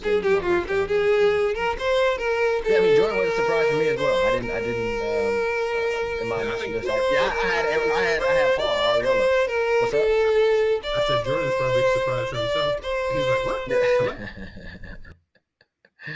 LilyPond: \new Staff \with { instrumentName = "violin" } { \time 4/4 \tempo 4 = 136 gis'8 g'8 f'8 g'8 gis'4. ais'8 | c''4 ais'4 a'4 ais'4~ | ais'4 c''4 ais'2~ | ais'2.~ ais'8 c''8~ |
c''8 ais'2 c''4 d''8~ | d''8 c''4 ais'4 a'4.~ | a'8 d''4 c''2~ c''8 | d''4 c''2 b'4 | }